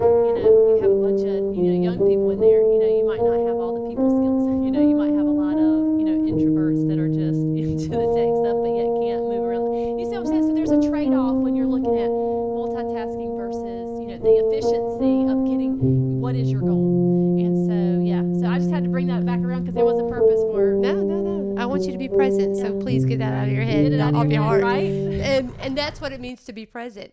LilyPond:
\new Staff \with { instrumentName = "tuba" } { \time 4/4 \tempo 4 = 76 ais8 a8 g4 f8 g8 a4 | ais4 c'4 d'4 dis'4 | dis2 ais2~ | ais4 dis'8 d'8 c'4 ais4~ |
ais2 a8 ais8 c'4 | c4 f2.~ | f4 ais8 a8 g4. fis8 | g4 c4 d4 g4 | }